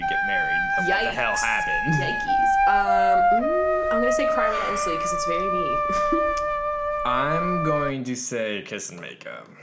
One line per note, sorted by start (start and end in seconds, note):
0.00 1.13 G5
1.14 2.26 G#5
2.26 2.83 G5
2.85 3.40 F5
3.40 4.51 D#5
4.51 7.91 D5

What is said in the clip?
you get married, then what the hell happened? Yikes. Um, mm, I'm gonna say cry relentlessly because it's very me. I'm going to say kiss and make up.